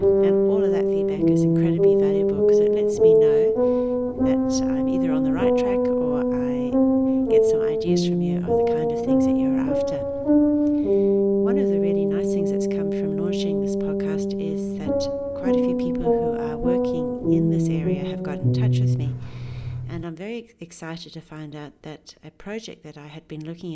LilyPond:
\new Staff \with { instrumentName = "tuba" } { \time 4/4 \tempo 4 = 101 g2 e4 g4 | gis4 a4 b4 c'4~ | c'4 b2~ b16 c'8.~ | c'16 a4 f4 ais4 c'8.~ |
c'16 cis'4 d'4 g4.~ g16~ | g1~ | g4 cis'4 b4 ais4 | b4 e4 fis4 b,4 | }